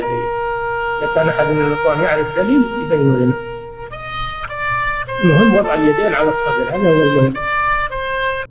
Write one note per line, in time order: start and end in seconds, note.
0.00 3.90 A#4
3.90 4.47 D#5
4.48 5.05 D5
5.07 5.62 C5
5.62 6.18 A4
6.18 6.72 A#4
6.72 7.29 C5
7.34 7.89 D5
7.89 8.45 C5